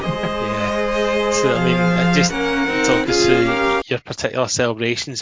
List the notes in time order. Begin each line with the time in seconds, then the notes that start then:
0.00 G#3 G#4 C5 D#5
1.53 F3 F5
2.29 A#3 C#4 A#4 F#5
2.67 C4 D#4
3.06 C#4 F4 G#4 F5
3.45 G4 A#4